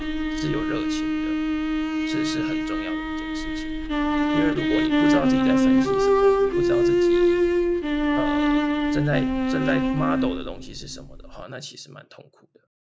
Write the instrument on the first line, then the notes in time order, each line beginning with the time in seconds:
viola
0.00 D#4
3.89 D4
4.57 D#4
4.90 D4
5.20 C4
5.84 G4
6.52 F4
7.82 D4
9.10 C4